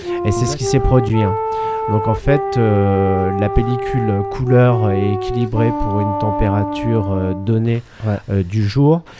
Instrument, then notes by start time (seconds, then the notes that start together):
saxophone
0.00 F4
0.57 G4
1.09 A4
2.22 G4
4.40 F#4
5.48 D4